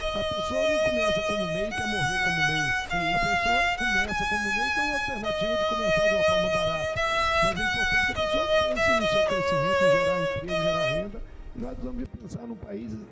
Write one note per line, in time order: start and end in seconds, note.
0.00 1.70 D#5
1.70 2.87 F#5
2.89 3.77 F5
3.77 4.06 F#5
4.08 5.23 G#5
5.23 6.95 D#5
6.95 7.54 E5
7.56 8.14 F#5
8.15 8.74 D#5
8.76 9.00 E5
9.00 9.28 D#5
9.28 10.44 C#5
10.48 11.06 D#5